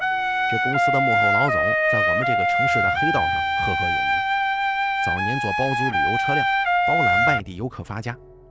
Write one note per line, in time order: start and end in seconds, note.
0.00 0.74 F#5
0.74 1.48 F5
1.48 2.22 D#5
2.22 2.95 F5
2.95 5.16 G5
5.16 5.91 G#5
5.92 6.65 G5
6.65 7.39 F5